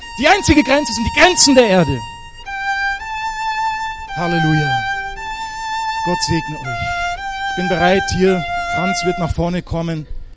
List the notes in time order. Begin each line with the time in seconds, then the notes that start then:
0.00 A#5
2.45 G5
2.99 A5
4.07 G5
5.16 A5
6.64 F5
7.16 G5
8.25 F5